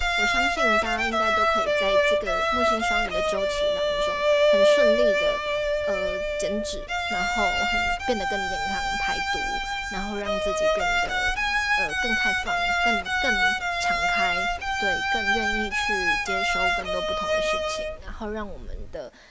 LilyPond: \new Staff \with { instrumentName = "violin" } { \time 4/4 \tempo 4 = 107 f''4 e''8 f''16 g''16 e''4 d''4 | e''4 f''8 dis''8 d''2~ | d''1~ | d''16 f''2 g''4.~ g''16~ |
g''2~ g''16 dis''4 f''8 fis''16~ | fis''16 gis''4 fis''4 f''4 fis''8.~ | fis''16 f''4.~ f''16 g''2 | gis''4 f''4 dis''2 | }